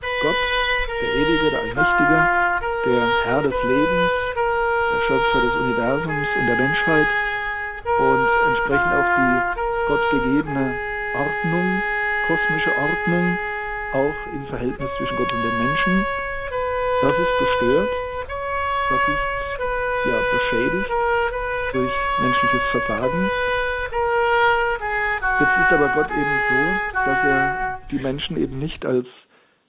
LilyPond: \new Staff \with { instrumentName = "oboe" } { \time 4/4 \tempo 4 = 69 b'4 ais'4 f'4 ais'4 | b'4 ais'2 gis'4~ | gis'4 ais'4 f'4 ais'4 | gis'1~ |
gis'4 cis''2 b'4~ | b'4 cis''4. b'4. | ais'8 b'8 cis''4. b'4 ais'8~ | ais'8 gis'8 fis'4 gis'4 fis'4 | }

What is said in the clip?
Gott, der Ewige, der Allmächtige, der Herr des Lebens, der Schöpfer des Universums und der Menschheit und entsprechend auch die gottgegebene Ordnung, kosmische Ordnung, auch im Verhältnis zwischen Gott und dem Menschen. Das ist gestört, das ist ja beschädigt durch menschliches Versagen. Jetzt ist aber Gott eben so, dass er die Menschen eben nicht als